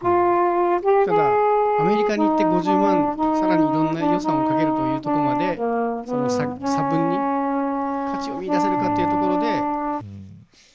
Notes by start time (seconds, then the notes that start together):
0.01 F4
0.82 G4
1.06 G#4
2.14 D#4
2.63 D4
3.15 D#4
3.97 D4
4.21 D#4
5.01 D4
5.54 A#3
6.04 B3
6.57 C#4
8.44 D4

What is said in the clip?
うん。ただ アメリカに行って50万さらにいろんな予算をかけるというところまでその差,、うん。差分に価値を見出せるかっていうところで、うん。